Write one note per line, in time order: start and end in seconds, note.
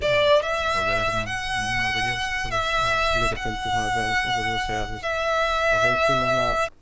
0.01 0.42 D5
0.42 1.25 E5
1.25 2.50 F#5
2.51 3.34 E5
3.36 5.02 F#5
5.02 6.69 E5